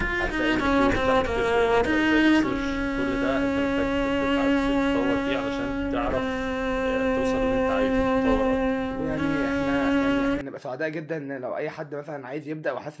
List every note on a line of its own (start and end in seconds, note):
0.00 0.29 F4
0.29 0.59 D#4
0.59 0.90 C#4
0.95 1.25 C4
1.25 1.84 A#3
1.84 2.42 D#4
2.42 6.10 C#4
6.12 9.18 C4
9.18 10.40 C#4